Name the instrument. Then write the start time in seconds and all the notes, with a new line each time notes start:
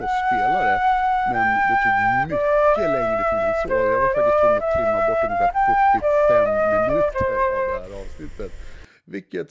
flute
0.00 F#5
1.33 G5
2.30 D5
2.74 E5
3.69 C5
4.13 D5
4.59 E5
5.28 F5
5.54 G5
6.01 D5
6.45 D#5
6.88 D5
7.13 C5